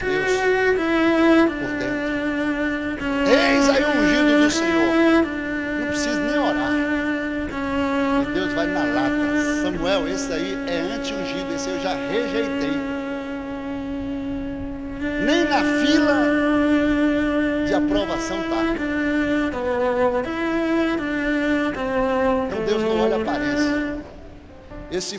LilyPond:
\new Staff \with { instrumentName = "cello" } { \time 4/4 \tempo 4 = 80 fis'4 e'4 d'2 | cis'4 d'4 e'4 d'4~ | d'2 cis'4 d'4~ | d'4 cis'2.~ |
cis'1 | d'1 | e'4 d'4 b4 e'4 | d'4 c'4 a4 d'4 | }